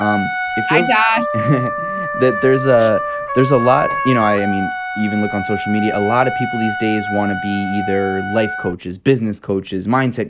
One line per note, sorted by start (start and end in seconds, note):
0.00 1.09 F#5
1.11 3.28 D5
3.28 4.37 C#5
4.37 8.73 F#5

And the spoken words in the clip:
Um, it feels Hi, Josh. that there's a there's a lot. You know, I, I mean, even look on social media. A lot of people these days want to be either life coaches, business coaches, mindset